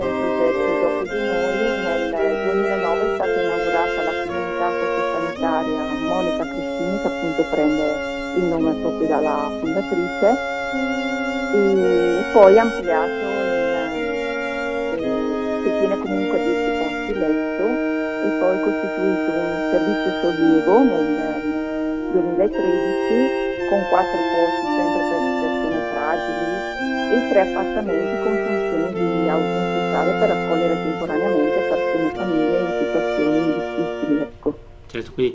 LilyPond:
<<
  \new Staff \with { instrumentName = "violin" } { \time 4/4 \tempo 4 = 56 c''4 f''4 e''4 f''4 | cis''4 dis''4 f''2 | dis''4 f''2 fis''4 | f''2 dis''4 f''4 |
g''1~ | g''4 ais''4 a''2 | g''2 e''4 f''4~ | f''4 c''4 d''2 | }
  \new Staff \with { instrumentName = "clarinet" } { \time 4/4 g'4 c''4 ais'4 c''4 | ais'4 gis'2.~ | gis'2. ais'4 | c''4 ais'4 gis'4 ais'4~ |
ais'1~ | ais'4 c''2 d''4~ | d''4 c''4 ais'4 a'4~ | a'4 c''4 ais'2 | }
  \new Staff \with { instrumentName = "horn" } { \time 4/4 dis'8 d'8 c'4 g'4 f'4~ | f'4 dis'4 cis'2 | gis4 cis'2. | c'4 cis'4 dis'4 ais4 |
dis'2. ais4 | dis'8 f'8 g'4 f'2~ | f'4 e'8 f'8 g'4 c'4~ | c'4 f'2. | }
  \new Staff \with { instrumentName = "tuba" } { \time 4/4 c'8 ais8 gis4 g4 a4 | ais4 c'4 cis'2 | c'4 cis'4 c'4 ais4 | a4 ais4 c'4 d'4 |
dis'2. d'4 | dis'4 e'4 f'8 e'8 d'8 c'8 | ais4 c'4 g4 f4~ | f4 a4 ais2 | }
>>